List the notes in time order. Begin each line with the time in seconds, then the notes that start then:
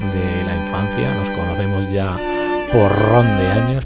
0.00 G3 D4 B4 G5
2.12 D4 F4 D5 A5
2.66 B3 D4 G5
3.19 C4 D#5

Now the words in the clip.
de la infancia. Nos conocemos ya porrón de años,